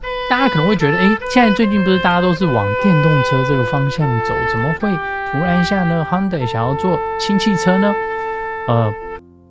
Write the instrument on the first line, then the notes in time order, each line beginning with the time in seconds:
oboe
0.03 B4
0.79 A4
1.20 B4
1.61 C5
2.40 B4
4.00 A4
4.80 G4
6.39 A4